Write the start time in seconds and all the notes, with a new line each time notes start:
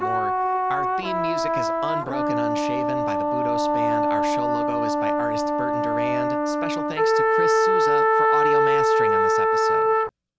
0.00 F#4
1.03 E4
2.08 D4
6.96 A4